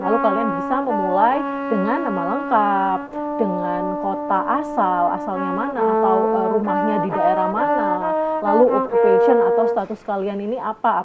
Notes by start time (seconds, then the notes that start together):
0.00 C#4
0.87 D4
1.33 C#4
3.11 D4
5.32 C#4
5.75 A3
6.64 D4
7.11 D#4
7.56 D4
8.00 D#4
8.44 D4
8.67 C4
8.89 A#3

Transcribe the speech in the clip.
Lalu kalian bisa memulai dengan nama lengkap, dengan kota asal, asalnya mana atau uh, rumahnya di daerah mana, lalu occupation atau status kalian ini apa?